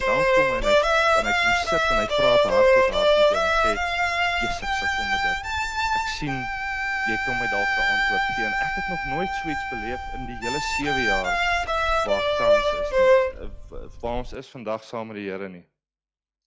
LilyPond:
\new Staff \with { instrumentName = "violin" } { \time 4/4 \tempo 4 = 144 c''4. d''8 e''4 f''4 | e''4 d''4 c''4 d''4 | e''4 f''2 g''4~ | g''4 a''2 g''4~ |
g''1~ | g''1~ | g''4 a''4 g''4 f''4 | e''4 d''2 c''4 | }